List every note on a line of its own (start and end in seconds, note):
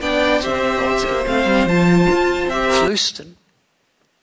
0.00 0.41 B3
0.00 0.42 D4
0.00 0.41 D5
0.00 0.42 G5
0.41 1.03 C4
0.41 1.24 G4
0.41 2.67 C5
0.41 1.26 E5
1.04 1.25 A#3
1.27 1.44 A3
1.27 1.68 C4
1.27 1.67 F5
1.44 1.65 G3
1.65 2.06 F3
1.65 2.51 F4
1.65 2.49 A5
2.10 2.47 F4
2.47 2.88 C4
2.47 2.88 G4
2.47 2.88 E5
2.67 2.88 A#4